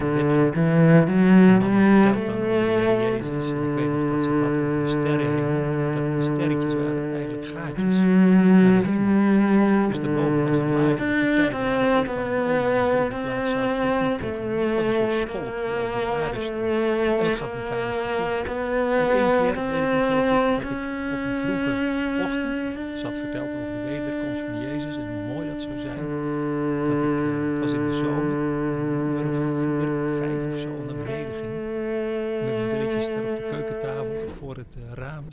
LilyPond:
\new Staff \with { instrumentName = "cello" } { \time 4/4 \tempo 4 = 56 d8 e8 fis8 g8 a4 d4~ | d2.~ d16 fis8.~ | fis16 g4 d4 d'8 c'8 b8.~ | b16 c'4 a4 ais4 a8.~ |
a16 ais4 b4 c'4 cis'8.~ | cis'4~ cis'16 d'2~ d'8.~ | d'16 d2.~ d8.~ | d4 a2. | }